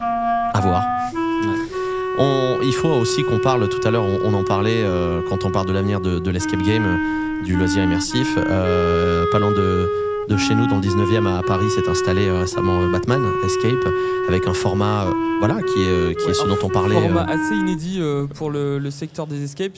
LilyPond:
\new Staff \with { instrumentName = "clarinet" } { \time 4/4 \tempo 4 = 108 ais4 b4 e'4 fis'4~ | fis'1~ | fis'2.~ fis'8 dis'8~ | dis'4. d'4 dis'4 gis'8~ |
gis'2~ gis'8 cis'4 f'8~ | f'8 fis'2 f'4 fis'8~ | fis'2. e'4 | fis'4 gis'4 fis'8. e'16 dis'4 | }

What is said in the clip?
À voir. Ouais. On- il faut aussi qu'on parle, tout à l'heure, on, on en parlait euh, quand on parle de l'avenir de, de l'escape game, euh, du loisir immersif. Euh, pas loin de, de chez nous, dans le 19e à Paris, s'est installé euh, récemment Batman Escape, avec un format euh, voilà, qui est, qui Ouais, est ce un dont on parlait. Format euh. assez inédit pour le, le secteur des escapes.